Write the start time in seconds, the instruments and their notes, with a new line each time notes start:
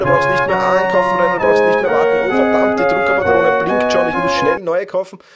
0.00 tuba C#3, trombone F4, horn C#5, trumpet G#5
0.47 tuba F#3, trombone F#4, trumpet A#5
0.92 trombone F4
1.37 tuba G#3, trombone D#4, horn C5, trumpet G#5
1.84 tuba A#3, trombone A#4, horn C#5, trumpet F#5
2.29 tuba C4, trombone G#4, horn D#5
2.75 tuba C#4, horn C#5, trumpet F5
3.21 tuba A#3, trombone F#4, trumpet F#5
3.66 tuba B3, horn D#5, trumpet G#5
4.13 tuba C#4, trombone F4, horn C#5
4.36 horn B4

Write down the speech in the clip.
Du brauchst nicht mehr einkaufen rennen, du brauchst nicht mehr warten. Oh verdammt, die Druckerpatrone blinkt schon, ich muss schnell neue kaufen.